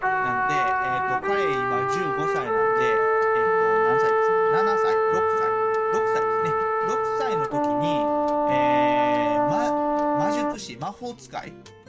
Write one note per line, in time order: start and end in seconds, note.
0.02 1.22 F#4
1.22 2.45 G4
2.45 7.50 A4
7.50 10.56 D4